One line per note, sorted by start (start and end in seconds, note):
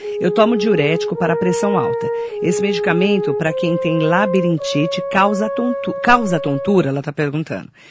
0.00 1.14 G#4
1.14 2.28 A#4
2.28 3.44 G#4
3.45 4.57 C5
4.57 6.88 C#5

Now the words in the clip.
Eu tomo diurético para pressão alta. Esse medicamento, para quem tem labirintite, causa, tontu causa tontura, ela está perguntando.